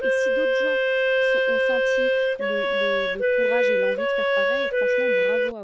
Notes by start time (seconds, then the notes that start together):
0.00 C5
2.38 C#5
3.19 B4
3.97 C#5
4.72 B4